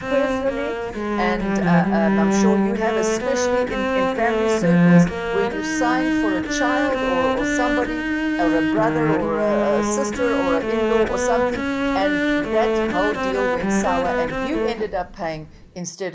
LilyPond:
\new Staff \with { instrumentName = "cello" } { \time 4/4 \tempo 4 = 130 c'4 ais4 gis4 g8 f8 | g2 a4 b4 | c'4 a4 f4 ais4 | dis'2 d'4 c'4 |
d'4 dis'2 dis4 | gis2 cis'4 a4 | b4 cis'4 d'4 a4 | d'8 c'8 b8 g8 c'8 b8 c'8 a8 | }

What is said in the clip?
personally, and uh, um, I'm sure you have, especially in, in family circles where you've signed for a child or, or somebody, or a brother or a, a sister or an in law or something, and that whole deal went sour and you ended up paying instead